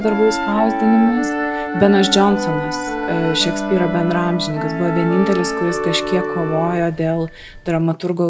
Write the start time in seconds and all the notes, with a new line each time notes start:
0.00 C#4 E4 F5 A5
0.55 A4 G5
1.12 D4 F#5
1.71 C#4
2.27 B3 B4
2.85 A3
3.38 G3 E5
4.53 A3 C#4 A4
5.08 D5
5.65 D3 F#4